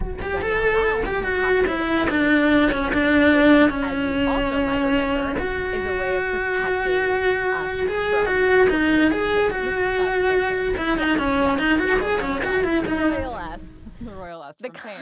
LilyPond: \new Staff \with { instrumentName = "cello" } { \time 4/4 \tempo 4 = 145 fis'8 g'8 a'4. g'8 fis'4 | e'4 d'4. cis'8 d'4~ | d'4 cis'2.~ | cis'4 fis'2.~ |
fis'2. gis'4 | fis'4 dis'4 gis'4 fis'4~ | fis'2 e'8 dis'8 cis'4 | dis'8 fis'8 gis'8 cis'8 fis'8 e'8 dis'4 | }